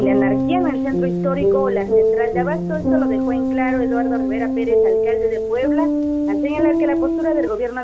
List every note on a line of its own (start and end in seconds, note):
0.00 0.92 C4
0.92 1.38 F3
1.40 1.87 G3
1.88 2.33 A3
2.33 2.80 F3
2.83 4.68 C4
4.68 5.62 A3
5.62 6.55 D4
6.57 7.47 E4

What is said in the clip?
la anarquía en el centro histórico o la central de Abasto. Esto lo dejó en claro Eduardo Rivera Pérez, alcalde de Puebla, al señalar que la postura del gobierno